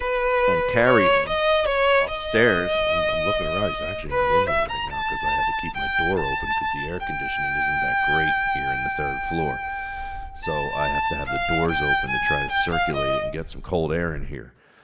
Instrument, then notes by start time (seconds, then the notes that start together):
violin
0.00 B4
0.84 C#5
1.26 D#5
1.65 C#5
2.07 D#5
4.10 B4
4.47 E5
4.68 A#5
4.90 A5
5.74 G5
6.16 A5
6.99 G5
10.42 A5
11.26 F5
11.68 G5
12.07 G#5
12.48 G5
12.71 F5
12.93 D#5